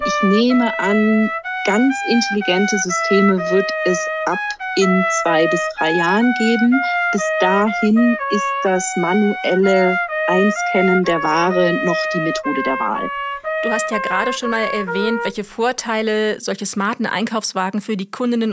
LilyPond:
\new Staff \with { instrumentName = "trumpet" } { \time 4/4 \tempo 4 = 125 d''4 e''2 fis''4 | g''4 fis''4 e''4 dis''4~ | dis''4 gis''8 fis''8 e''4 dis''4 | gis''4 fis''4 f''4 dis''4 |
f''8 dis''8 cis''4 fis''2 | f''4 dis''4 f''4 cis''4 | dis''2 c''4 cis''4 | dis''4 c''4 cis''4 ais'4 | }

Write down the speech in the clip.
Ich nehme an, ganz intelligente Systeme wird es ab in zwei bis drei Jahren geben. Bis dahin ist das manuelle Einscannen der Ware noch die Methode der Wahl. Du hast ja gerade schon mal erwähnt, welche Vorteile solche smarten Einkaufswagen für die Kundinnen